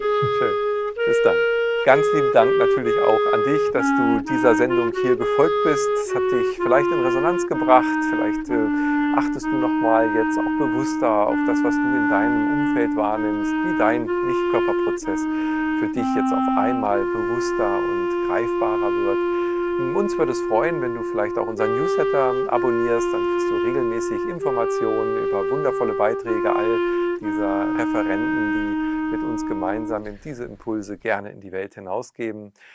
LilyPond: \new Staff \with { instrumentName = "clarinet" } { \time 4/4 \tempo 4 = 64 gis'4 ais'4 gis'8 g'8 gis'4 | cis'8 dis'8 f'16 fis'16 gis'4 fis'8 f'4 | dis'4 d'4 dis'2 | d'2 dis'4 f'4 |
dis'4 c'4 f'2~ | f'2. g'4 | f'2 g'2 | f'4 dis'2. | }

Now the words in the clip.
Schön. Bis dann. Ganz lieben Dank natürlich auch an dich, dass du dieser Sendung hier gefolgt bist. Es hat dich vielleicht in Resonanz gebracht. Vielleicht äh, achtest du nochmal jetzt auch bewusster auf das, was du in deinem Umfeld wahrnimmst, wie dein Lichtkörperprozess für dich jetzt auf einmal bewusster und greifbarer wird. Uns würde es freuen, wenn du vielleicht auch unseren Newsletter abonnierst. Dann kriegst du regelmäßig Informationen über wundervolle Beiträge all dieser Referenten, die mit uns gemeinsam eben diese Impulse gerne in die Welt hinausgeben.